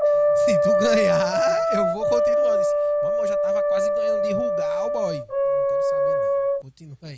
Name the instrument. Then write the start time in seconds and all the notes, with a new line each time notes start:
horn
0.00 D5
1.31 E5
1.99 D5
5.29 C#5